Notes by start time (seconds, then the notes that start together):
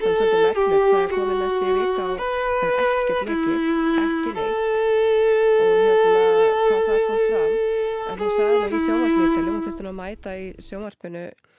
0.00 A4
0.55 G4
1.10 F#4
2.18 B4
3.27 E4
4.34 A4
8.19 G#4
8.71 E4